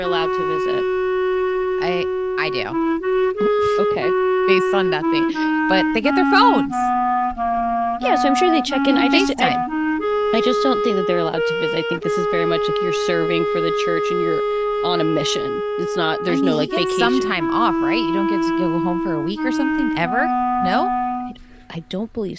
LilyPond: \new Staff \with { instrumentName = "clarinet" } { \time 4/4 \tempo 4 = 90 fis'1 | e'8 fis'8 gis'4 fis'4. e'8 | dis'4 cis'4 b4 ais4 | b4 cis'4 b8 dis'8 gis'4~ |
gis'4 ais'4 gis'2~ | gis'1~ | gis'4 fis'4 e'2~ | e'4 dis'4 b2 | }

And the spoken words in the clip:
allowed to visit. I I do Okay. based on nothing, but they get their phones. Yeah, so I'm sure they check in. Even I just I. I just don't think that they're allowed to visit. I think this is very much like you're serving for the church and you're on a mission. It's not there's I mean, no you like get vacation. Some time off, right? You don't get to go home for a week or something ever. No. I don't believe